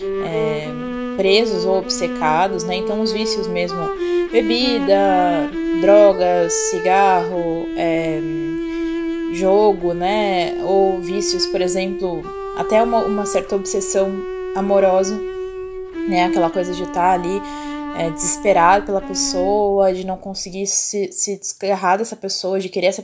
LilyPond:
\new Staff \with { instrumentName = "viola" } { \time 4/4 \tempo 4 = 98 g8 a8 b4 a4 b4 | a2 g'8 f'8 e'8 cis'8 | d'4 e'4 a'2 | e'1 |
f'1 | g'2 fis'2~ | fis'2 e'4 d'4~ | d'2. cis'4 | }